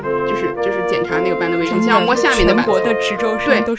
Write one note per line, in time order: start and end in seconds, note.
0.00 0.55 A3
0.00 0.54 C4
0.00 1.58 F4
0.00 0.55 C5
0.54 1.07 A#3
0.54 1.04 D5
1.04 1.60 A3
1.04 1.59 C4
1.04 2.09 F5
1.59 2.11 F3
1.59 3.69 F4
1.59 2.11 A4
2.11 2.64 A#3
2.11 2.62 A#4
2.11 2.65 D5
2.62 3.16 A3
2.62 3.15 C5
2.62 3.17 D#5
3.16 3.68 A#3
3.16 3.69 A#4
3.16 3.69 D5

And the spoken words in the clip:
就是就是检查那个班的卫生，先要摸下面的板槽。对，